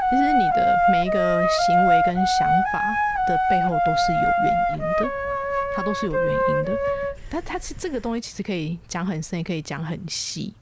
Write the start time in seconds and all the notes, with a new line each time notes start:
0.00 F#5
0.51 F5
1.05 D#5
1.58 F5
2.14 F#5
2.65 G#5
3.16 F#5
3.71 F5
4.79 D#5
5.02 C#5
6.12 C5
6.63 C#5